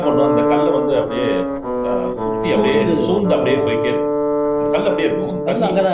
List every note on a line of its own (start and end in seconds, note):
0.00 1.06 D3
1.06 1.59 C#3
1.61 2.15 B2
2.15 3.22 A2
3.22 5.88 D3